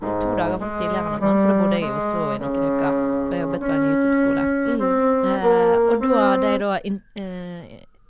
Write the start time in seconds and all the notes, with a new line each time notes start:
0.01 G#2
0.59 G#3
1.19 G3
1.79 G#3
2.38 C#3
3.59 C#4
4.78 C4
5.41 A#3
5.99 C4